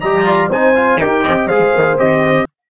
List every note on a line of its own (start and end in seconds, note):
0.00 0.49 G3
0.00 0.25 G4
0.00 0.23 D#5
0.00 0.49 A#5
0.25 0.50 F4
0.25 0.49 D5
0.49 0.98 C4
0.49 0.75 D#4
0.49 0.98 C5
0.49 1.00 G#5
0.75 1.00 F4
0.98 1.25 D#4
0.98 1.50 G4
0.98 1.23 A#4
0.98 1.48 G5
1.23 1.48 C4
1.23 1.47 D#5
1.47 1.73 G#3
1.47 1.97 G#4
1.47 2.45 C5
1.47 1.97 F5
1.74 1.98 A#3
1.97 2.45 C4
1.97 2.45 G4
1.97 2.45 D#5